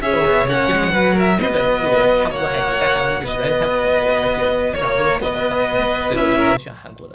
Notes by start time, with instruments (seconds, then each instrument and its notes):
0.00 cello C#4, viola G#4, violin C#5 E5
0.25 cello B3
0.46 cello A#3, viola C#4, violin F#5
0.72 cello G#3
0.92 cello F#3, viola F#4, violin B4
1.13 violin A#4 E5
1.40 cello B3, violin B4 D#5
2.29 cello A#3, violin C#5 F#5
3.23 cello B3, violin B4 D#5
4.73 cello A#3, violin C#5
5.20 cello B3, violin B4 D#5
6.12 cello C#4, viola E4, violin E5
6.37 violin A#4